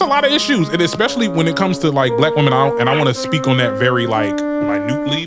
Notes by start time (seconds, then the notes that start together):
0.00 G#3
1.02 C#3
2.07 A#3
3.14 C4
4.14 D4